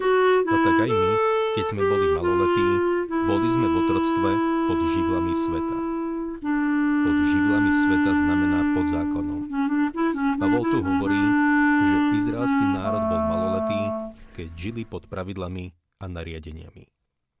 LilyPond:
\new Staff \with { instrumentName = "clarinet" } { \time 4/4 \tempo 4 = 136 fis'4 e'4 a'2 | g'4 f'2 e'4~ | e'1~ | e'2~ e'8 d'4.~ |
d'1~ | d'4. cis'8 d'8 e'8 cis'8 d'8 | e'8 cis'8 d'2. | cis'4 a2. | }